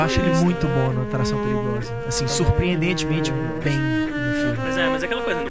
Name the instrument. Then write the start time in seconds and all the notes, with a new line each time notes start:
cello
0.00 C4
0.46 A#3
0.90 G#3
1.82 A#3
2.71 D#3
3.64 D#4
4.10 D4
4.56 C4
5.01 A#3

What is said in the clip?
acho ele muito né? bom no Atração Perigosa. Assim, Também- surpreendentemente também bem no filme. Mas é, mas é aquela coisa, no